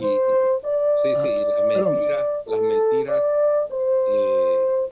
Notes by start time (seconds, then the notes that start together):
0.00 C5
0.63 D5
2.47 A4
3.07 D5
3.70 C5